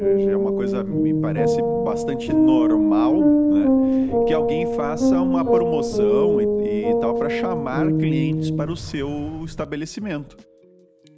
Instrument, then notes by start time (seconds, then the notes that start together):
tuba
0.00 G3
0.90 D#3
1.36 A#3
2.27 D#4
3.18 D4
3.62 C4
4.10 A#3
5.00 C4
5.45 A#3
5.91 G#3
6.82 A#3
7.72 D#3